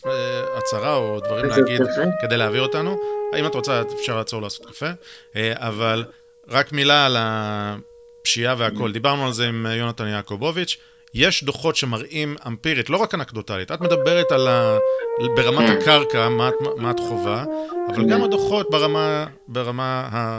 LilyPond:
\new Staff \with { instrumentName = "horn" } { \time 4/4 \tempo 4 = 100 c''2 d''4 dis''4 | gis'2. ais'4~ | ais'1~ | ais'1~ |
ais'1~ | ais'2. c''4~ | c''4 ais'4 a'2 | f'4 dis'8 f'8 g'4 gis'4 | }